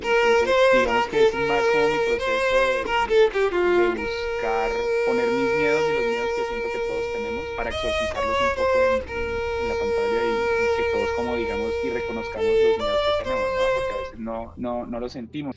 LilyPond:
\new Staff \with { instrumentName = "violin" } { \time 4/4 \tempo 4 = 136 ais'4 c''4 ais'8 a'8 ais'4~ | ais'4 c''4. ais'8 a'8 g'8 | f'4 ais'2.~ | ais'1~ |
ais'4. dis''4 cis''4 c''8~ | c''8 ais'2.~ ais'8~ | ais'1 | a'4 d''4 c''2 | }